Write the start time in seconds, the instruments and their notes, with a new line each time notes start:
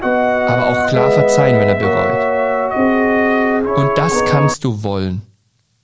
0.00 tuba B3, trombone F#4, horn D#5, trumpet F#5
0.91 tuba G#3, trombone B3, trumpet E5
1.81 tuba A#3, trombone F#4, horn C#5
2.70 tuba C4, horn G#4, trumpet D#5
3.63 tuba C#4, trombone E4, trumpet C#5
4.11 tuba B3, trombone D#4